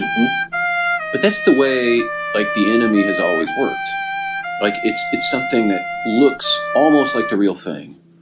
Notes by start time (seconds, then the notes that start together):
0.00 G5
0.52 F5
0.99 D#5
1.98 D5
2.94 D#5
3.46 G5
4.43 F5
6.42 D5